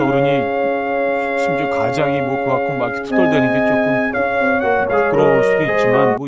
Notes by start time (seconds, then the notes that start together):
0.00 C#4 G#4 C#5 F5
3.09 C4 D#5 G#5
4.11 C#4 C#5 F5
4.40 C4
4.60 A#3 F#4 F#5
4.89 G#3 G#4 F5
5.13 F#3 A#4 D#5
5.66 G#3 G#4 C5
5.93 F#4